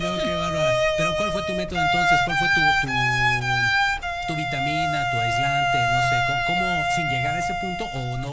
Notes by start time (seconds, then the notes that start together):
0.00 D#5
1.74 F5
2.28 G5
2.87 G#5
3.41 G5
4.02 F5